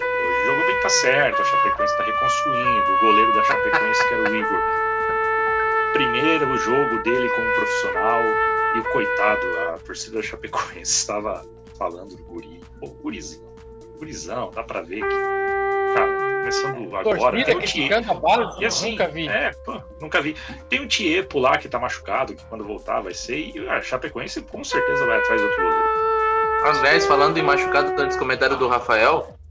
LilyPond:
\new Staff \with { instrumentName = "trumpet" } { \time 4/4 \tempo 4 = 68 b'4. cis''8 d''4 cis''4 | b'4 a'2. | b'4 a'4 b'4 a'4~ | a'1~ |
a'4 g'2 c''4~ | c''1~ | c''1 | b'4 a'4. g'8 fis'4 | }